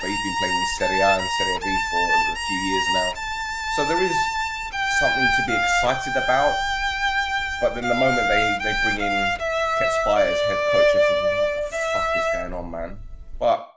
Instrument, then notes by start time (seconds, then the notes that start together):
violin
0.00 A#5
0.80 A5
1.18 A#5
1.60 A5
2.35 A#5
3.15 A5
4.72 G5
5.48 F5
5.88 G5
7.81 F5
8.59 G5
8.99 F5
9.39 E5
10.15 D5
11.71 E5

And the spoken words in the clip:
but he's been playing in Serie A and Serie B for a, a few years now. So there is something to be excited about. But then the moment they, they bring in Ketsbaia as head coach, you're thinking, what the fuck is going on, man? But